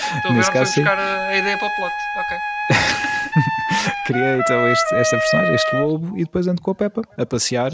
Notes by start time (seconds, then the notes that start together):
0.00 G#5
3.31 A5
3.83 G#5
4.12 F#5
4.38 E5
4.85 D#5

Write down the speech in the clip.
Estou a ver onde foi buscar a, a ideia para o plot. Ok. Criei então este, esta personagem, este lobo, e depois ando com a Peppa a passear.